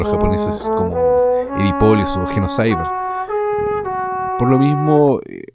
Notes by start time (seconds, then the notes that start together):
0.00 G#3
0.61 A3
0.91 B3
1.46 C#4
2.69 F#4
3.28 G#4
3.84 F#4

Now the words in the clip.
los japoneses como Edipolis o Genocyber. Eh, por lo mismo,